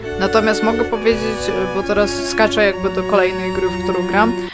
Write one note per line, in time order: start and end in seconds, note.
0.00 0.93 D4
0.00 1.79 F#4
0.00 0.91 A4
0.00 0.92 F#5
0.91 1.81 B3
0.91 1.81 D5
0.91 2.71 G#5
1.79 2.70 C#4
1.79 2.69 F4
1.79 4.49 C#5
2.70 4.49 F#3
2.70 3.60 F#4
2.70 4.49 A#5
3.61 4.49 F4